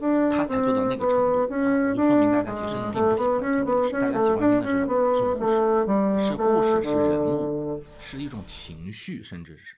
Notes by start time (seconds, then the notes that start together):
0.00 D4
0.48 C4
0.99 B3
1.49 C#4
1.96 D4
2.45 G#3
2.93 A3
3.17 B3
3.40 C#4
3.65 B3
3.91 C#4
4.12 A3
4.39 D4
4.63 C#4
4.86 B3
5.39 A3
5.86 G3
6.37 A3
6.82 D3